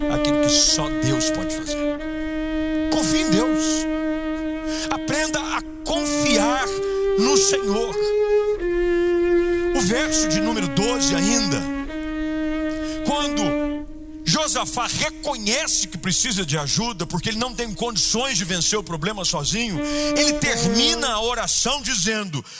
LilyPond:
\new Staff \with { instrumentName = "viola" } { \time 4/4 \tempo 4 = 91 d'4 dis'4. d'8 dis'4~ | dis'1~ | dis'4 d'4 g'2 | gis'4 f'2 dis'4 |
cis'2 dis'2 | d'4 dis'2.~ | dis'1~ | dis'2 d'4 ais4 | }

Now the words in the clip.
aquilo que só Deus pode fazer. Confie em Deus. Aprenda a confiar no Senhor. O verso de número 12 ainda, quando Josafá reconhece que precisa de ajuda, porque ele não tem condições de vencer o problema sozinho, ele termina a oração dizendo: